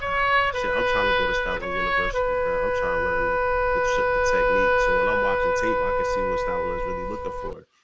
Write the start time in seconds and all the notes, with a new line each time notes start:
0.00 C#5
0.53 B4
1.61 C#5
2.13 B4